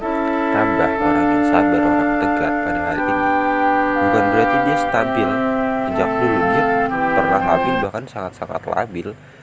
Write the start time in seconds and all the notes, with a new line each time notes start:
0.00 C#4 E4 A4 E5
0.96 D4 F5
2.95 B3 G4 G5
3.94 F5
4.91 C4 E5
5.90 A3 A4
6.39 F5
6.89 E3 G4 G5
7.40 F3 C5